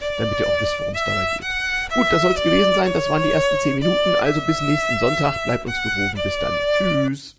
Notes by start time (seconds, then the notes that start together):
0.00 D5
0.93 E5
1.41 F#5
1.90 E5
2.36 D5
2.85 C#5
3.81 D5
4.23 E5
5.67 F#5
6.16 D5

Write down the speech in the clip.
damit ihr auch wisst, worum es dabei geht. Gut, das soll es gewesen sein. Das waren die ersten zehn Minuten. Also bis nächsten Sonntag. Bleibt uns gewogen. Bis dann. Tschüss.